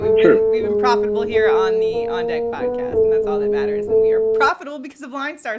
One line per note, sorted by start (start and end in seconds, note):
0.00 0.62 A3
0.62 1.26 G#3
1.31 1.92 A3
1.92 2.57 A#3
2.59 2.91 B3
2.91 3.22 A3
3.22 3.87 G#3
3.88 4.49 A3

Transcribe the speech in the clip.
We've been True. we've been profitable here on the On Deck podcast, and that's all that matters. And we are profitable because of LineStar.